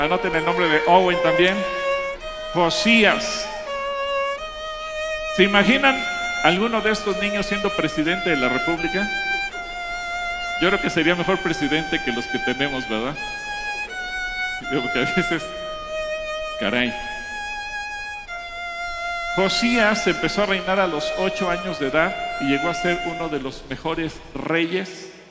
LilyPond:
\new Staff \with { instrumentName = "violin" } { \time 4/4 \tempo 4 = 82 ais'4. c''8 cis''4 dis''4~ | dis''4 cis''4 dis''2 | f''4 dis''2 f''4 | g''4 f''2 g''4~ |
g''2 gis''4 fis''4 | f''4 dis''2 gis''4~ | gis''4 f''2. | dis''2 f''2 | }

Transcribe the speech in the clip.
Anoten el nombre de Owen también. Josías. ¿Se imaginan alguno de estos niños siendo presidente de la República? Yo creo que sería mejor presidente que los que tenemos, ¿verdad? Porque a veces, caray. Josías empezó a reinar a los ocho años de edad y llegó a ser uno de los mejores reyes